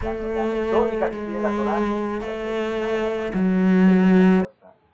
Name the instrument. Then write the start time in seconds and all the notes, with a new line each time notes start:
cello
0.01 A3
1.11 G#3
2.21 A3
3.33 F#3